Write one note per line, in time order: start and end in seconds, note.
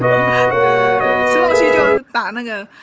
0.00 0.50 B3
0.00 1.49 F#4
0.00 0.50 B4
0.00 0.50 D#5
0.50 1.01 A#3
0.50 1.00 C#5
0.50 0.99 F#5
0.99 1.51 B3
0.99 1.98 B4
0.99 1.48 D#5
1.48 1.76 A#3
1.48 1.98 G#4
1.48 1.97 E5
1.77 1.98 G#3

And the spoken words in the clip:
对对对，吃东西就是打那个